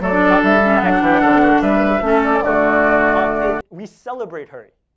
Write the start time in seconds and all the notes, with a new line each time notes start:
0.00 F#3 A3 A4 D5
0.12 D4
0.43 G3 E5
0.62 C#4
0.81 F#3 D4 F#5
1.01 E3 G4
1.20 D3 A4
1.41 F#4
1.61 G3 B4 E5
2.00 A3 C#4 A4
2.23 D5
2.42 D3 A3 F#4